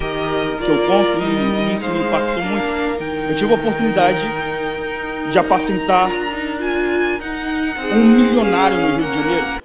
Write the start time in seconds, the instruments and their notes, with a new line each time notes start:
0.00 cello D#3, viola G4, violin A#4 D#5
0.59 cello A#3, viola F4, violin D5
1.18 cello G3, viola D#4, violin D#5
1.80 cello G#3, violin C5 F5
2.39 cello A#3, viola D4, violin A#4
2.97 cello D#3, viola D#4, violin G5
4.78 cello D#4
5.43 violin A#5
5.54 violin G5
5.68 violin A#5
5.98 cello D4, viola F4
6.31 viola D#4
6.58 viola F4, violin G#5
7.19 cello D#4, viola D#4, violin F#5
7.76 cello C4, violin G#4
8.39 viola C#4, cello C#4, violin F5
8.99 cello A#3, violin A#4 F#5